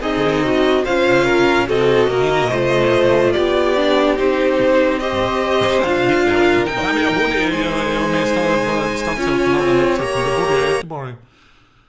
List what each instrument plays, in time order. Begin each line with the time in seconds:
0.00 cello C4, violin D#4 D#5, viola G#4
0.43 viola F#4
0.84 cello C#4, viola F4, violin C5 F5
1.25 violin A#4
1.66 cello C4, viola F#4, violin A4 D#5
2.07 cello A#3, violin A#4
2.50 cello A3, viola F4, violin C5
3.32 cello B3, violin G4 D5
3.76 viola D4
4.16 cello C4, viola D#4, violin C5
4.99 viola G4, violin C5 D#5
5.82 cello D4, viola F4, violin F5
6.29 violin A#4
6.65 viola D#4, cello D#4, violin G5
7.49 cello G#3, violin C5 G#5
9.16 cello C#4, viola F4, violin C#5
9.58 cello C4
9.97 cello A#3, viola G4, violin A#5